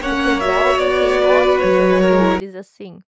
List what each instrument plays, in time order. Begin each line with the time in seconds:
0.00 cello A#3, viola C#4, violin C#5 F#5
0.40 viola F#4, violin E5
0.78 cello B3, violin D5
1.22 violin B4
1.59 cello F#3, violin C#5
2.01 violin A#4
2.20 viola E4